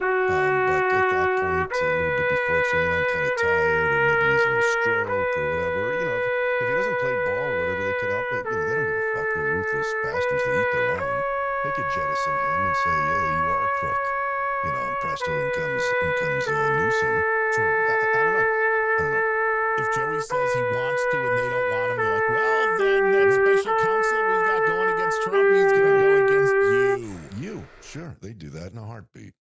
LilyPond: \new Staff \with { instrumentName = "trumpet" } { \time 4/4 \tempo 4 = 71 fis'2 b'2 | ais'2 b'2~ | b'2 a'2 | b'4 cis''2.~ |
cis''2 b'4. a'8~ | a'1 | b'2 a'4 g'4 | a'2 g'2 | }